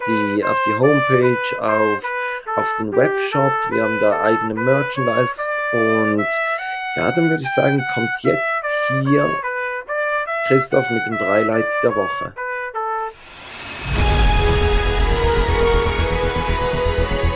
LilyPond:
\new Staff \with { instrumentName = "trumpet" } { \time 4/4 \tempo 4 = 146 b'4 c''4 d''4 b'4 | c''4 b'4 a'4 g'4 | a'4 b'4 a'4 b'4 | cis''4 d''2 e''4 |
fis''2 g''4 fis''4 | e''4 d''4 cis''4 b'4 | d''4 e''4 fis''4 e''4 | d''4 cis''4 b'4 a'4 | }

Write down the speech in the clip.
die, auf die Homepage, auf, auf den Webshop. Wir haben da eigene Merchandise und ja, dann würde ich sagen, kommt jetzt hier Christoph mit dem Breileit der Woche.